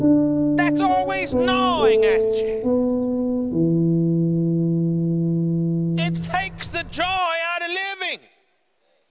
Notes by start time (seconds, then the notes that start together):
0.00 D4
0.86 C#4
1.32 B3
1.78 A3
2.63 B3
3.51 E3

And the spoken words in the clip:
that's always gnawing at you. It takes the joy out of living.